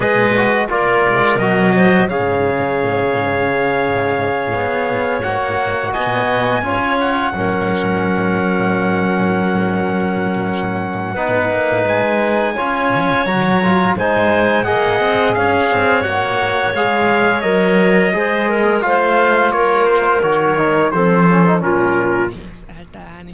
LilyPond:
<<
  \new Staff \with { instrumentName = "trumpet" } { \time 4/4 \tempo 4 = 86 dis''4 d''4 dis''4 f''4~ | f''2.~ f''8 fis''8~ | fis''8 gis''4. fis''2~ | fis''1~ |
fis''4 gis''2 ais''4 | gis''4 fis''4 f''4 fis''4 | f''4 dis''2 f''4 | cis''8 c''8 cis''4 c''4 ais'4 | }
  \new Staff \with { instrumentName = "clarinet" } { \time 4/4 b'4 ais'4. c''8 cis''4~ | cis''1~ | cis''8 dis''4 cis''4 ais'4.~ | ais'1 |
b'2 cis''2 | c''4 dis''4 cis''2~ | cis''2 c''8 ais'8 c''4 | ais'2 a'4 f'4 | }
  \new Staff \with { instrumentName = "trombone" } { \time 4/4 gis'8 fis'8 f'4 fis'4 gis'4~ | gis'2.~ gis'8 fis'8~ | fis'4. f'4 cis'4.~ | cis'1 |
dis'2 f'4 fis'8 f'8 | dis'4 gis'2 fis'4 | gis'4 ais'4 gis'4 f'4~ | f'4 fis'8 dis'8 c'8 cis'16 dis'16 cis'4 | }
  \new Staff \with { instrumentName = "cello" } { \time 4/4 gis4 ais8 gis8 fis4 cis4~ | cis2~ cis8 b4 ais8~ | ais8 b4 cis'4 fis4.~ | fis1 |
b8 ais8 gis4 cis'4 fis4 | gis4 ais8 c'8 cis'8 c'8 ais4 | gis4 fis4 gis4 a4 | ais4 dis4 f4 ais,4 | }
>>